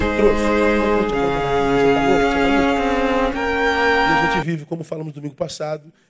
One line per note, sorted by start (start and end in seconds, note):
0.00 1.09 G#3
0.00 1.10 D#4
0.00 3.31 G#4
0.00 1.09 C5
1.09 2.20 C#3
1.09 4.43 C#4
1.09 3.33 F5
2.21 2.77 C#4
2.77 3.32 C4
3.33 4.43 A#3
3.33 4.43 A#4
3.33 4.43 G5